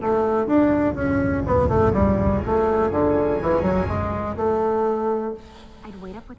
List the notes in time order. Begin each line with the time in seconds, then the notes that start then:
0.00 A3
0.46 D4
0.94 C#4
1.46 B3
1.68 A3
1.93 G3
2.45 A3
2.91 D3
3.41 E3
3.61 F#3
3.87 G#3
4.37 A3